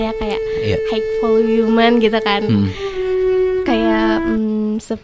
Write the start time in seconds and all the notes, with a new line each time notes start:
0.00 A4
2.74 G4
2.93 F#4
3.66 E4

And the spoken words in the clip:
ya kayak Iya. high volume gitu kan Hmm. kayak mm,